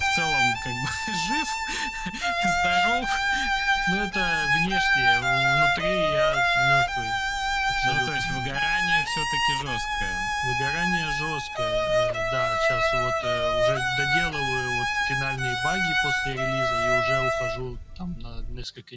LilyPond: \new Staff \with { instrumentName = "violin" } { \time 4/4 \tempo 4 = 109 g''4 a''2. | f''4. g''2 gis''8~ | gis''8 g''4 f''4 dis''4 f''8~ | f''8 g''2. gis''8~ |
gis''8 ais''4 gis''2~ gis''8~ | gis''4 dis''4 e''2 | dis''4 fis''4 gis''2 | fis''4.~ fis''16 e''2~ e''16 | }